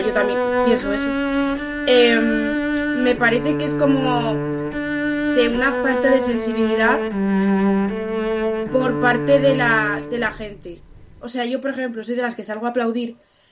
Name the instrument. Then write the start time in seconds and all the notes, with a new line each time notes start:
cello
0.00 B3
0.81 C#4
1.57 D4
3.17 D3
4.72 D4
5.55 B3
6.32 A3
7.11 G3
7.89 A3
8.66 D3